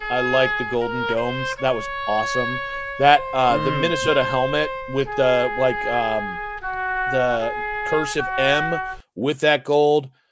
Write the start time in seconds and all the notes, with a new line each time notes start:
0.00 G#4
0.80 A#4
1.16 C5
1.57 C#5
3.14 C5
5.05 G#4
6.61 F#4
7.40 G#4
8.16 F#4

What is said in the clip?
I like the golden domes. That was awesome. That uh mm. the Minnesota helmet with the like um the cursive M with that gold.